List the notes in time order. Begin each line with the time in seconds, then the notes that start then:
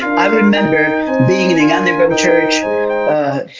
0.00 D4 F4 A#4 F5
0.53 D#4 G5
1.05 C4 C5 G#5
1.57 D4 F4 A#4
2.10 D#4 G5
2.60 G#3 C5 G#5
2.88 G5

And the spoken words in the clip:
I remember being in an underground church, uh,